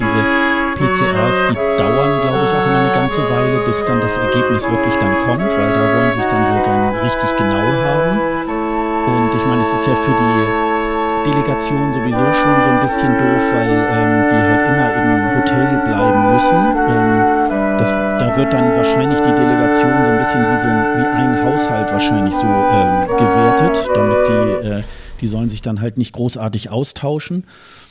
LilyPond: <<
  \new Staff \with { instrumentName = "flute" } { \time 4/4 \tempo 4 = 78 cis''4. dis''8 e''4 fis''4 | dis''2 cis''4 e''4 | fis''4 gis''2 a''4~ | a''2.~ a''8. g''16~ |
g''4.~ g''16 fis''2~ fis''16~ | fis''8. g''4 fis''4 e''4~ e''16~ | e''8. fis''2.~ fis''16~ | fis''4 g''4 fis''8. e''16 d''4 | }
  \new Staff \with { instrumentName = "oboe" } { \time 4/4 gis'4 cis''8 c''8 cis''2~ | cis''4 c''4 gis'4 cis''4~ | cis''8 b'2~ b'8 cis''4~ | cis''2.~ cis''8. d''16~ |
d''8. a'2.~ a'16~ | a'8. b'4 fis'4 b'4 a'16~ | a'1~ | a'4 b'4 cis''4 b'4 | }
  \new Staff \with { instrumentName = "clarinet" } { \time 4/4 e'4 fis'4 gis'4 a'4 | gis'4. fis'8 e'4 gis'4 | fis'4 e'2.~ | e'2.~ e'8. d'16~ |
d'8. e'4 d'2~ d'16~ | d'2.~ d'8. cis'16~ | cis'8. d'2.~ d'16~ | d'2 cis'4 fis'4 | }
  \new Staff \with { instrumentName = "bassoon" } { \time 4/4 cis'4 fis4 cis4 fis4 | gis4 gis,4 cis4 cis'4 | dis'4 e'4 e4 a4~ | a2.~ a8. b16~ |
b8. cis'4 d'2 cis'16~ | cis'8. b4 a4 g4 a16~ | a8. d2.~ d16 | d'4 b4 ais4 b4 | }
>>